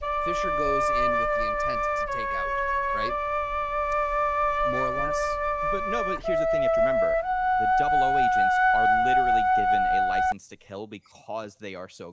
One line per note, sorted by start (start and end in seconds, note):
0.00 2.06 D5
2.06 3.08 C#5
3.08 6.18 D5
6.24 7.22 E5
7.22 10.32 F#5